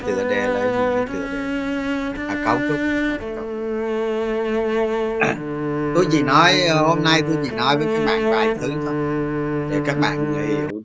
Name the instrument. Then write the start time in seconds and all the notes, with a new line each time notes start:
cello
0.00 B3
1.07 C#4
2.16 D4
3.19 A3
5.34 D3
7.50 A3
8.56 D3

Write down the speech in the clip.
tựa đề là cái gì? Cái tựa đề là à, cấu trúc. À, cấu trúc. Tôi chỉ nói ờ, hôm nay tôi chỉ nói với các bạn vài thứ thôi để các bạn hiểu